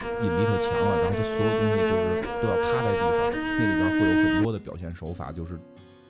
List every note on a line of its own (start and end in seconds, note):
0.01 1.12 A#3
1.12 2.23 A3
2.24 3.32 A#3
3.32 4.43 D#4